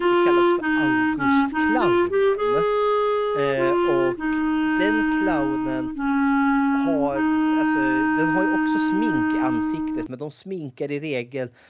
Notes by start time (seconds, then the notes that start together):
0.00 F4
0.59 D#4
1.17 C#4
1.51 D#4
1.78 F4
2.09 G4
2.36 G#4
3.56 F4
4.17 D#4
5.94 C#4
7.11 D#4